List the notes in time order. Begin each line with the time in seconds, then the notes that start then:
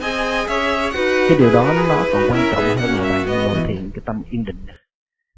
0.00 C4 G#4 D#5 G#5
0.47 C#4 C#5 E5
0.90 D#4 F#4 B4 F#5
1.39 E4 G#4 B4
1.63 F#4 A#4
1.75 G#4
1.87 E4 B4
2.11 D#4 F#4
2.30 C#4 E4 A#4 E5
2.53 B3 D#4 G#4
2.76 A#3 C#4 F#5
2.83 F#4
3.03 E5
3.26 B3 D#5
3.51 E3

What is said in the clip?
cái điều đó nó còn quan trọng hơn là bạn ngồi thiền cái tâm yên định.